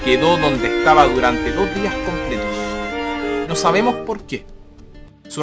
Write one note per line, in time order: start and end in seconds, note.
0.00 0.58 C4
0.00 0.57 D#4
0.00 0.57 C5
0.00 0.56 G#5
0.56 1.16 D4
0.56 1.14 F4
0.56 1.74 A#4
0.56 1.15 F5
1.14 2.89 D#4
1.14 1.43 D#4
1.14 2.33 G5
1.43 1.72 D4
1.74 2.03 C4
1.74 2.90 C5
2.03 2.31 A#3
2.31 2.90 G#3
2.31 3.47 F5
2.89 3.48 A#3
2.89 3.48 D4
2.89 3.19 A#4
3.20 3.49 G#4
3.47 4.07 D#3
3.47 4.08 A#3
3.47 4.07 G4
3.47 4.06 D#5